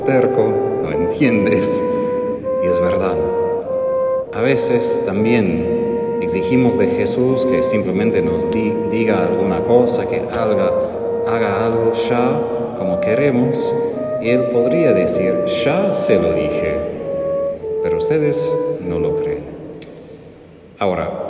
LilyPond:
\new Staff \with { instrumentName = "horn" } { \time 4/4 \tempo 4 = 99 g'4. a'8 b'2 | c''4 ais'4 c''4 ais'4~ | ais'8 a'8 ais'2. | c''4 ais'2.~ |
ais'4 c''4 ais'2~ | ais'4 d''4 ais'4 dis''8 d''8 | dis''4 d''2. | cis''4 a'4 b'4 a'4 | }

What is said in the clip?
terco, no entiendes. Y es verdad. A veces también exigimos de Jesús que simplemente nos diga alguna cosa, que haga, haga algo ya como queremos. Y Él podría decir, ya se lo dije, pero ustedes no lo creen. Ahora,